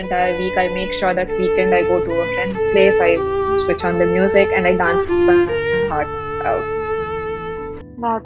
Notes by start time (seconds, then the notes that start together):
0.02 B4
1.28 A4
2.10 B4
2.54 A4
3.15 G4
3.79 A4
4.84 G4
5.08 F4
5.48 A#4
5.90 A4